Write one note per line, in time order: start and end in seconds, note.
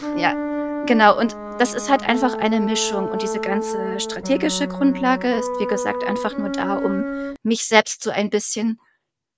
0.00 1.04 D4
1.04 2.06 G#3
2.06 4.16 A3
4.22 5.27 F#3
5.28 6.30 B3
6.30 7.35 C#4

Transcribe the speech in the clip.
ja, genau. Und das ist halt einfach eine Mischung. Und diese ganze strategische Grundlage ist, wie gesagt, einfach nur da, um mich selbst so ein bisschen